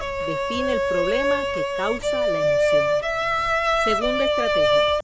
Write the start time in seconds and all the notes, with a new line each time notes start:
0.00 C#5
2.01 D5
3.02 E5
4.00 D5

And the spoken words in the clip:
Define el problema que causa la emoción. Segunda estrategia.